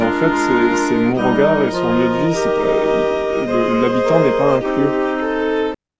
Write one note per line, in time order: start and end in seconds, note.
0.00 1.13 G#3
0.00 1.15 D4
0.00 1.13 F4
0.00 1.14 A#4
1.15 1.71 G3
1.15 1.71 D#4
1.15 3.46 A#4
1.15 5.75 D#5
1.71 2.29 F3
1.71 2.29 F4
2.30 3.46 D#3
2.30 3.46 G4
3.46 4.03 G#3
3.46 4.60 G#4
3.46 4.61 C5
4.03 4.61 A#3
4.60 5.75 C4
4.60 5.75 D#4
4.60 5.18 G4
5.20 5.75 A4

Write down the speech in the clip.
en fait, c'est, mon regard et son lieu de vie, c'est l'habitant n'est pas inclus.